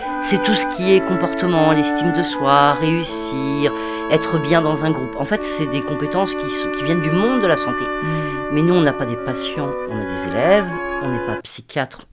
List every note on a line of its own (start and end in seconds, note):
0.00 0.79 B3
0.00 0.79 D4
0.00 0.76 B4
0.00 0.74 G5
0.74 1.53 C#4
0.74 1.54 E4
0.74 2.29 A4
0.74 1.50 E5
1.53 2.29 D4
1.53 3.06 D4
1.53 2.30 F#5
2.29 3.06 B3
2.29 3.05 B4
2.29 3.07 G#5
3.05 5.34 A3
3.05 5.32 E4
3.05 5.33 C#5
3.05 9.88 A5
5.32 9.14 D4
5.32 10.63 F#4
5.32 9.89 D5
9.14 9.52 C#4
9.52 9.90 B3
9.88 10.67 C#4
9.88 10.27 B4
9.88 11.40 G#5
10.29 10.66 D5
10.66 11.41 C#3
10.66 11.41 F4
10.66 11.02 C#5
11.02 11.40 B4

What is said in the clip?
c'est tout ce qui est comportement, l'estime de soi, réussir, être bien dans un groupe. En fait, c'est des compétences qui, qui, viennent du monde de la santé. Mm. Mais nous, on n'a pas des patients, on a des élèves, on n'est pas psychiatre,